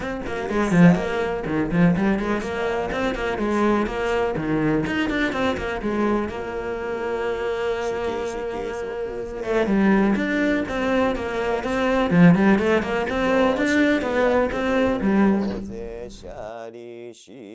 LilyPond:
\new Staff \with { instrumentName = "cello" } { \time 4/4 \tempo 4 = 124 c'8 ais8 gis8 f8 ais4 dis8 f8 | g8 gis8 ais4 c'8 ais8 gis4 | ais4 dis4 dis'8 d'8 c'8 ais8 | gis4 ais2.~ |
ais2.~ ais8 a8 | g4 d'4 c'4 ais4 | c'4 f8 g8 a8 ais8 c'4 | d'4 b4 c'4 g4 | }